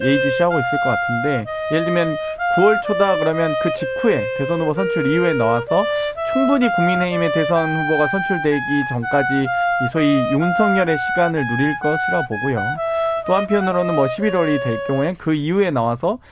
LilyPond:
\new Staff \with { instrumentName = "clarinet" } { \time 4/4 \tempo 4 = 127 c''4 f''2 dis''4~ | dis''4 f''4 d''4 dis''4 | c''2 ais'2 | d''4 e''4 f''4 d''4 |
g''2 gis''4 fis''4 | f''4 dis''4 f''4 fis''4 | gis''4 fis''4 gis''8 fis''8 e''4 | dis''8 e''16 fis''16 dis''4 cis''2 | }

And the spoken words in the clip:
예의주시하고 있을 것 같은데 예를 들면 9월 초다 그러면 그 직후에 대선 후보 선출 이후에 나와서 충분히 국민의힘의 대선 후보가 선출되기 전까지 이 소위 윤석열의 시간을 누릴 것이라 보고요. 또 한편으로는 뭐 11월이 될 경우에 그 이후에 나와서